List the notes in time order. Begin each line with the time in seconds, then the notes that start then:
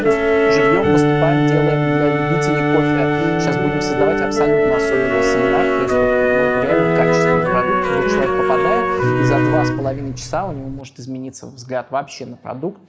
0.00 A3 C#4 A4 E5
0.82 D3 D4 F#5
3.17 E3
3.56 F#3
3.95 G3
4.33 A3 E5
4.72 C#4
4.89 G4
5.08 A#3 F#4
5.88 B3 D#5
6.66 E3 G#4 E5
7.45 F#3 F#4 C#5
7.83 A#3 B4
8.03 G#3
8.24 A#3 C#5
8.98 B2 D#4 B4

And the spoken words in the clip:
То есть живьем выступаем, делаем для любителей кофе. Сейчас будем создавать абсолютно особенный семинар, то есть вот, ну, реально качественный продукт, когда человек попадает, и за два с половиной часа у него может измениться взгляд вообще на продукт.